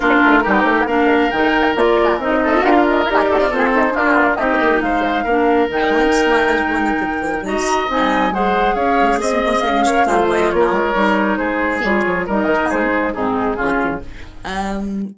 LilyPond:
<<
  \new Staff \with { instrumentName = "flute" } { \time 4/4 \tempo 4 = 137 ais'2 f''4 g''4 | d''4 dis''4 f''8 dis''8 d''4 | c''4 ais'4 dis''4 f''4~ | f''4 g''2.~ |
g''4 ais''4 gis''4 fis''4 | f''4 dis''4 f''4. dis''8 | cis''2 c''4 cis''4 | dis''4 c''4 gis'2 | }
  \new Staff \with { instrumentName = "oboe" } { \time 4/4 f'4 g'4 ais'2~ | ais'4. a'8 ais'4. a'16 f'16 | a'4 f'4 g'4 c''4 | ais'1~ |
ais'4 dis''2 c''4 | cis''4 dis''4. cis''8 c''4 | ais'2 gis'2 | ais'4 gis'4 dis'4 f'4 | }
  \new Staff \with { instrumentName = "clarinet" } { \time 4/4 d'4 dis'4 d'4 dis'4 | f'4 dis'4 f'4 g'4 | c'4 d'4 dis'2 | d'4 dis'2.~ |
dis'4 fis'4 dis'4 gis'4~ | gis'2~ gis'8 ais'8 f'4~ | f'4 dis'2 f'4 | dis'2 c'4 cis'4 | }
  \new Staff \with { instrumentName = "bassoon" } { \time 4/4 ais8 a8 g8 a8 ais4 dis4 | ais4 c'4 d'4 dis'4 | f'8 dis'8 d'4 c'8 ais8 gis4 | ais4 dis2.~ |
dis4 dis'4 c'4 gis4 | cis'4 c'4 cis'4 a4 | ais8 gis8 g4 gis4 g8 f8 | g8 dis8 gis4 gis,4 cis4 | }
>>